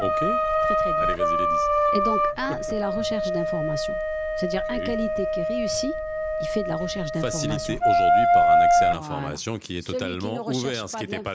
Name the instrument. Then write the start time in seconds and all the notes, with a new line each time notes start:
flute
0.00 D#5
1.18 D5
2.31 D#5
7.79 F5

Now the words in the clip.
OK Très très bien. Allez, vas-y les 10. Et donc un, c'est la recherche d'informations. C'est-à-dire un qualité qui réussit il fait de la recherche d'informations. Facilité aujourd'hui par un accès à l'information qui est totalement ouvert, ce qui n'était pas